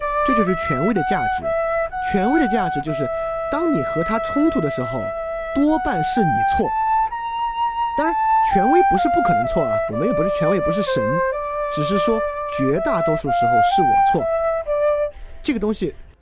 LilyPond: \new Staff \with { instrumentName = "flute" } { \time 4/4 \tempo 4 = 127 d''4 e''4 fis''4 e''4 | fis''2 e''2~ | e''1 | fis''4 g''4 a''4 ais''4~ |
ais''4 a''4 g''4 f''4 | e''4 d''2 c''4 | d''2. e''4 | f''4 g''4 e''4 d''4 | }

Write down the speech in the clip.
这就是权威的价值。权威的价值就是，当你和他冲突的时候，多半是你错。当然，权威不是不可能错啊，我们也不是权威，也不是神，只是说绝大多数时候是我错。这个东西。